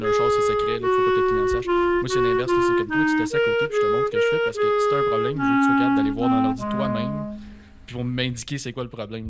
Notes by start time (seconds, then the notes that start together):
0.00 G#4
0.79 F#4
1.64 F4
2.06 F#4
2.44 F4
2.86 D#4
3.30 A#4
3.69 G#4
4.11 A#4
4.54 G#4
5.34 C#4
6.16 C4
6.55 G#3